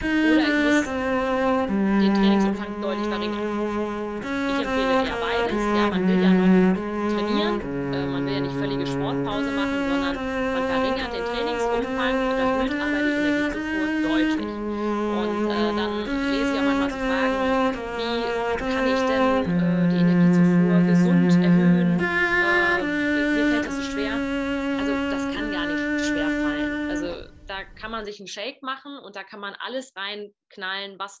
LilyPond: \new Staff \with { instrumentName = "cello" } { \time 4/4 \tempo 4 = 71 dis'8 d'8 c'4 g4 gis4~ | gis4 cis'8 c'8 ais8 gis8 fis4 | gis4 cis2 cis'4 | c'4 ais4 c'4 d'4 |
dis'4 gis2 cis'4 | c'4 ais4 c'4 f4~ | f2 f'4 d'4 | cis'2 d'2 | }